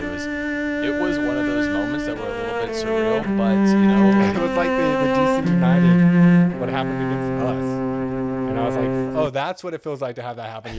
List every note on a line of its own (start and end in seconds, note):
0.00 2.16 D4
2.16 2.67 A#3
2.67 3.22 A3
3.25 4.34 G3
4.35 5.42 C4
5.42 6.52 F3
6.52 9.25 C3